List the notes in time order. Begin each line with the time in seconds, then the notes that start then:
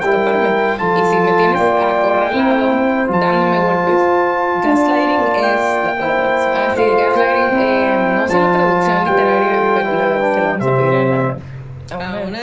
0.00 G3 E4 A#4 G5
0.78 F3 F4 A4 A5
1.54 A#3 D5 G5
2.32 C4 E4 C5
3.07 F3 F4 A5
3.87 F4
4.63 D4 D5
5.18 A#3
5.42 G5
5.98 E4 C5
6.75 A3 F4 F5
7.13 A#3 G5
7.50 C4 E4
8.29 F3 F4 A5
9.05 G3 B4 G5
9.47 A4
9.83 E4 B4
10.20 D4
10.58 C3 C4 G4 E5